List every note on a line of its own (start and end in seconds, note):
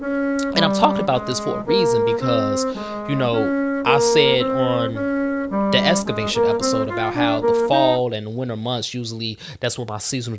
0.00 0.54 C#4
0.54 1.09 G3
1.09 1.64 G#3
1.66 2.19 A#3
2.19 2.74 C4
2.74 3.29 G#3
3.31 3.85 C#4
3.85 4.38 A#3
4.38 4.93 C4
4.93 5.48 C#4
5.50 6.05 G3
6.05 6.32 G#3
6.34 6.59 A#3
6.59 6.87 C4
6.89 7.14 F4
7.14 7.41 D4
7.41 7.68 A#3
7.71 7.98 D#4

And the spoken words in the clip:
And I'm talking about this for a reason because, you know, I said on the excavation episode about how the fall and winter months usually that's when my seasonal